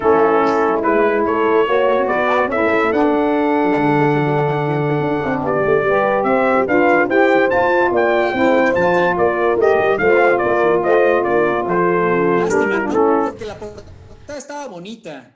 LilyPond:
<<
  \new Staff \with { instrumentName = "trumpet" } { \time 4/4 \tempo 4 = 144 a'2 b'4 cis''4~ | cis''4 d''4 e''4 fis''4~ | fis''1~ | fis''4 d''2 e''4 |
f''4 g''4 a''4 g''4~ | g''4 a''4 d''4 dis''4 | f''4 d''4 dis''4 d''4 | c''2 ais'4 a'4 | }
  \new Staff \with { instrumentName = "horn" } { \time 4/4 e'2. a'4 | cis''4 b'4 a'2~ | a'1~ | a'4 g'4 b'4 c''4 |
b'4 c''2 d''4 | c''2 ais'2 | c''4 ais'4 c''4 ais'4 | a'2~ a'8 g'16 f'16 e'4 | }
  \new Staff \with { instrumentName = "saxophone" } { \time 4/4 cis'2 e'2 | fis'2 e'4 d'4~ | d'1~ | d'2 g'2 |
f'4 g'4 f'2 | e'4 f'2 g'4 | f'1~ | f'2 d'8 e'16 d'16 cis'4 | }
  \new Staff \with { instrumentName = "tuba" } { \time 4/4 a2 gis4 a4 | ais4 b4 cis'4 d'4~ | d'4 d2. | d'8 c'8 b8 a8 g4 c'4 |
d'4 e'4 f'4 ais4 | c'4 f4 ais4 a8 g8 | a4 ais4 a4 ais4 | f2 g4 a4 | }
>>